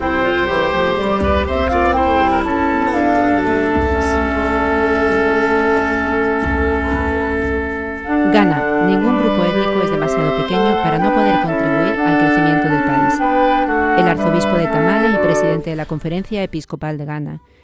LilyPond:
<<
  \new Staff \with { instrumentName = "flute" } { \time 4/4 \tempo 4 = 123 g''2 d''4 e''8 f''8 | g''4 a''4 f''4 e''4~ | e''1~ | e''1~ |
e''8 fis''2 d''4.~ | d''8 e''4 fis''4 g''4 e''8~ | e''8 fis''4. a''4 g''4 | fis''4 e''2 d''4 | }
  \new Staff \with { instrumentName = "oboe" } { \time 4/4 c''2~ c''8 b'8 c''8 d''8 | c''8. ais'16 a'2.~ | a'1~ | a'1~ |
a'2~ a'8 b'4.~ | b'8 c''2 b'4 a'8~ | a'2. b'4 | fis'4 b'4 a'2 | }
  \new Staff \with { instrumentName = "clarinet" } { \time 4/4 e'8 f'8 g'2~ g'8 f'8 | e'2~ e'8 d'4. | cis'1~ | cis'1~ |
cis'8 d'2. g'8~ | g'4. a'4 d'4 e'8~ | e'8 d'2.~ d'8~ | d'2 cis'4 fis'4 | }
  \new Staff \with { instrumentName = "bassoon" } { \time 4/4 c'4 e8 f8 g4 c'4~ | c'4 cis'4 d'4 a4~ | a1~ | a1~ |
a8 d'4 d4 g4.~ | g8 c'4 a4 b4 cis'8~ | cis'8 d'4. cis'4 b4 | a4 g4 a4 d4 | }
>>